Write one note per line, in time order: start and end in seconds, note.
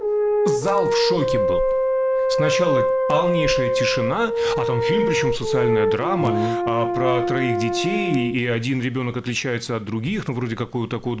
0.00 0.60 G#4
0.62 1.18 A#4
1.18 4.18 C5
4.20 5.40 A#4
5.40 5.99 A4
5.99 8.39 F4